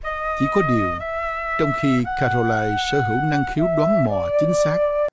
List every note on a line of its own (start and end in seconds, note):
0.03 0.99 D#5
0.99 2.01 E5
2.03 3.56 F#5
3.56 4.07 E5
4.08 5.08 D5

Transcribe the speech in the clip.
Chỉ có điều, trong khi Caroline sở hữu năng khiếu đoán mò chính xác